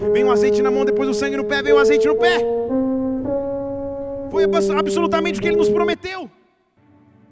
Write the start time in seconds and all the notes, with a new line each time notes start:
0.00 G#3
1.65 A3
2.18 A#3
2.69 C4
3.24 C#4
4.32 G3
5.41 G#3